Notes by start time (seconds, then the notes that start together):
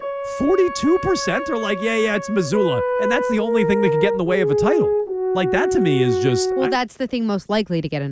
0.00 C#5
2.52 B4
3.37 A#4
4.25 G#4
5.06 F#4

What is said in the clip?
42% are like, yeah, yeah, it's Mazzulla. And that's the only thing that could get in the way of a title. Like, that to me is just, Well, that's the thing most likely to get in